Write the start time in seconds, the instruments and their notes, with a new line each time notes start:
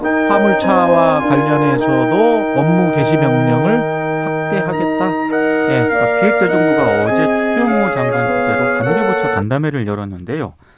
0.00 tuba D#4, trombone D#4, horn A#4, trumpet G5
0.31 tuba C#4
0.61 tuba C4, horn C5, trumpet G#5
1.19 tuba D4, trombone F4, horn A#4
1.77 tuba D#4, trombone D#4, trumpet G5
2.98 tuba D#3
4.72 tuba D#4, trumpet A#5
5.29 trombone A#4, horn D#5, trumpet F#5
5.89 tuba A#3, horn D5, trumpet F5
6.48 tuba D#4, horn D#5, trumpet F#5
6.81 tuba C#4
7.06 tuba C4, trombone G#4, trumpet G#5
7.67 tuba C#4, horn C#5, trumpet F5
7.96 trumpet D#5
8.11 trumpet F5
8.26 tuba B3
8.82 tuba A#3, trombone A4, trumpet F#5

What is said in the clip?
화물차와 관련해서도 업무 개시 명령을 확대하겠다. 예. 그러니까 기획재정부가 어제 추경호 장관 주재로 관계부처 간담회를 열었는데요.